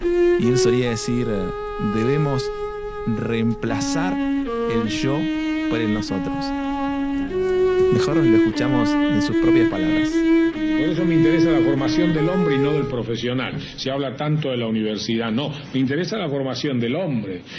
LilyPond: \new Staff \with { instrumentName = "viola" } { \time 4/4 \tempo 4 = 148 f'4 fis'4 gis'2~ | gis'1~ | gis'4 cis'2 ais4 | dis'2. cis'4~ |
cis'2 fis'2 | e'4 d'2 e'4 | dis'4 e'4 dis'4 e'4~ | e'4 dis'4 gis'2 | }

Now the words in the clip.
Y él solía decir, debemos reemplazar el yo por el nosotros. Mejor lo escuchamos en sus propias palabras. Y por eso me interesa la formación del hombre y no del profesional. Se habla tanto de la universidad, no, me interesa la formación del hombre.